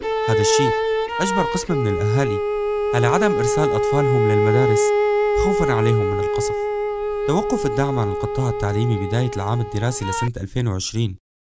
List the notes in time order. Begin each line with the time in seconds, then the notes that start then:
0.02 A4
1.07 A#4
1.68 G#4
10.00 A#4